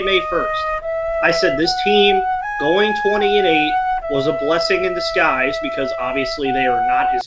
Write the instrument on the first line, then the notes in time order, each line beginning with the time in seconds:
flute
0.00 D#5
0.81 E5
1.62 F#5
2.42 G#5
3.20 F#5
4.01 E5
6.42 F#5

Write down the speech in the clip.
May 1st, I said this team going 20 and 8 was a blessing in disguise because obviously they are not as